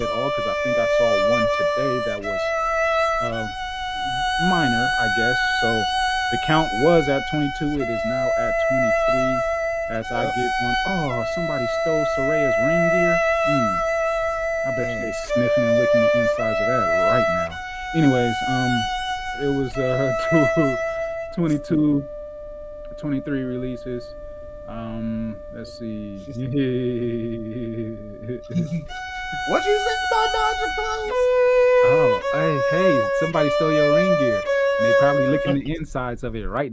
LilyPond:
\new Staff \with { instrumentName = "violin" } { \time 4/4 \tempo 4 = 54 d''2 e''4 fis''4~ | fis''2. e''4~ | e''4 fis''4 e''2~ | e''4.~ e''16 d''4 e''4 fis''16~ |
fis''4.~ fis''16 e''4. d''8.~ | d''1~ | d''2 fis''2 | b'4 cis''4 d''4 cis''4 | }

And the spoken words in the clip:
it all because I think I saw one today that was uh, minor, I guess. So the count was at 22. It is now at 23. As I get on, oh, somebody stole Saraya's ring gear. Mm. I bet you Damn. they sniffing and licking the insides of that right now. Anyways, um, it was uh two, 22, 23 releases. Um, let's see. What you say about Module clothes? oh, hey, hey, somebody stole your ring gear, and they probably licking the insides of it right